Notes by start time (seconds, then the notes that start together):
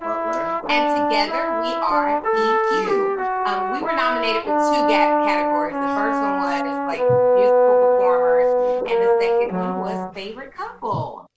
0.00 E4
0.67 D4
1.27 E4
1.90 D4
2.24 A4
2.87 G4
3.18 F#4
3.84 E4
4.45 D4
5.70 C#4
6.96 B3
8.86 A#3
9.50 F#3